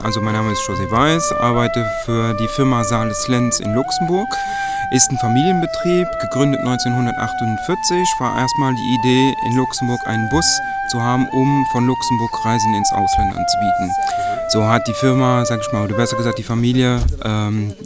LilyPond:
\new Staff \with { instrumentName = "flute" } { \time 4/4 \tempo 4 = 117 c''2 d''4 e''4 | d''2. e''8 fis''8 | g''2 fis''4 e''4~ | e''4 fis''2 a''4 |
ais''4 a''2 g''4~ | g''2 a''4 ais''4 | a''4 g''4 f''4 g''8 f''8 | e''4 d''2 c''4 | }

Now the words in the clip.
also mein Name ist José Weiß, arbeite für die Firma Sales Lenz in Luxemburg. Ist ein Familienbetrieb, gegründet 1948, war erstmal die Idee, in Luxemburg einen Bus zu haben, um von Luxemburg Reisen ins Ausland anzubieten. So hat die Firma, sag ich mal, oder besser gesagt die Familie, ähm,